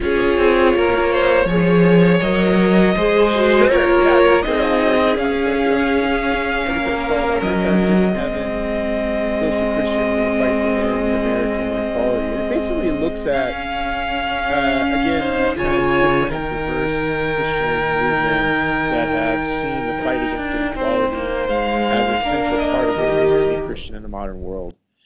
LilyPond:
<<
  \new Staff \with { instrumentName = "violin" } { \time 4/4 \tempo 4 = 81 cis''2. dis''4~ | dis''4 cis''4 dis''4 f''4~ | f''2 dis''2~ | dis''1~ |
dis''2 f''2~ | f''4 gis''4 g''2~ | g''1~ | g''4 f''4. dis''4. | }
  \new Staff \with { instrumentName = "violin" } { \time 4/4 gis'4 ais'8 c''8 cis''2 | c''4 ais'4 gis'2~ | gis'4 ais'2 gis'4~ | gis'1~ |
gis'1~ | gis'8 c''8 cis''4 ais'2~ | ais'1 | c''2 ais'2 | }
  \new Staff \with { instrumentName = "viola" } { \time 4/4 f'2 gis'4 ais'4 | gis'8 fis'8 f'4 dis'4 cis'4~ | cis'2. c'4~ | c'1~ |
c'2 cis'2~ | cis'8 dis'8 f'4 dis'2~ | dis'1~ | dis'2 d'4 g'4 | }
  \new Staff \with { instrumentName = "cello" } { \time 4/4 cis'8 c'8 ais4 f4 fis4 | gis4 ais4 c'4 cis'4~ | cis'4 ais4 fis4 gis4~ | gis1~ |
gis2 cis'2~ | cis'4 cis4 dis2~ | dis2. dis'8 d'8 | c'8 ais8 gis4 ais4 dis4 | }
>>